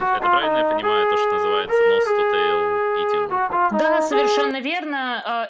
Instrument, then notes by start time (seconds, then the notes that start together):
trombone
0.00 F#4
0.22 F4
0.42 D#4
0.83 G#4
1.68 A#4
2.06 G#4
3.30 F#4
3.52 F4
3.72 D#4
4.11 G#4